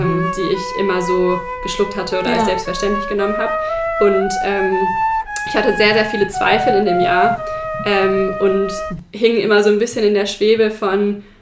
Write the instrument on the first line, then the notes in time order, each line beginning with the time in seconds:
flute
0.01 C#5
0.52 B4
2.10 A4
2.64 C#5
3.17 D#5
3.69 E5
4.21 F#5
4.48 G#5
4.70 A5
5.25 G#5
6.31 F#5
6.84 F5
7.36 D#5